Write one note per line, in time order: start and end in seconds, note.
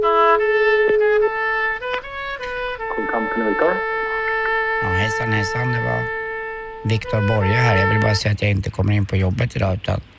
0.02 0.38 E4
0.38 0.98 A4
0.99 1.19 G#4
1.21 1.80 A4
1.80 2.00 B4
2.02 2.39 C#5
2.39 2.78 B4
2.78 6.98 A4
7.03 7.39 B4
7.39 8.19 A4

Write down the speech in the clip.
Cool Company Victor. Ja, hejsan hejsan, det var Victor Borge här. Jag vill bara säga att jag inte kommer in på jobbet idag utan